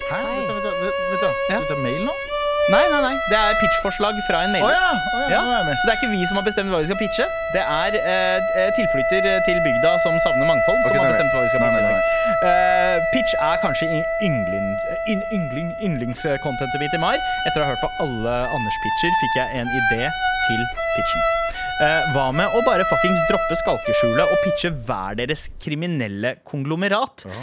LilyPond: \new Staff \with { instrumentName = "violin" } { \time 4/4 \tempo 4 = 78 cis''2. d''4 | e''4 fis''2.~ | fis''4 e''2.~ | e''1~ |
e''1~ | e''4 fis''2. | a''4. g''8 fis''4 e''4 | fis''4 e''2 d''4 | }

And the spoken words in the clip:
Hæ? Vent, da, vent, da, vent da. Skal vi ta mail nå? Nei, nei, nei. Det er pitchforslag fra en mailer. Oh, ja! Oh, ja, Nå er jeg med. Så det er ikke vi som har bestemt hva vi skal pitche. Det er eh, tilflytter til bygda som savner mangfold, okay, som har bestemt hva vi skal pitche i dag. Uh, pitch er kanskje y- yngling, yndlingscontentet mitt i mai. Etter å ha hørt på alle Anders pitcher, fikk jeg en idé til pitchen. Eh, hva med å bare fuckings droppe skalkeskjulet og pitche hver deres kriminelle konglomerat?